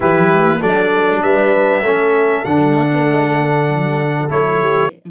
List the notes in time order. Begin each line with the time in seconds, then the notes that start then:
0.00 E3 E4 G4 B4
0.60 F#3 D4 A4 D5
1.22 G3 B4 E5
1.82 A3 C#4 A4
2.44 D3 D4 F#5
4.29 A3 E4 C#5
4.60 G4